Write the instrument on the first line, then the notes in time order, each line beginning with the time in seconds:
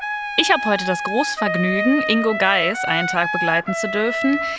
trumpet
0.00 G#5
1.36 D#5
2.27 E5
2.73 F#5
3.15 G#5
3.66 E5